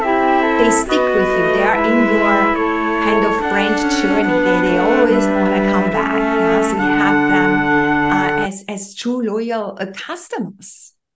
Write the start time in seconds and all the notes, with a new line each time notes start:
0.00 C4 E4 G4 E5
0.41 A4
0.85 B3 F#4 B4 D#5
1.30 A3
1.71 G#3 E4 E5
2.53 A3 A4 C#5
3.38 D4 F#5
3.82 C#4
4.24 B3 B4
4.67 A3
5.07 G3 E5
5.92 A3 C#4 A4
6.77 D3 D4 F#5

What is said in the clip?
they stick with you. They are in your kind of brand journey. They, they always want to come back. Yeah. So you have them uh, as, as true loyal uh, customers.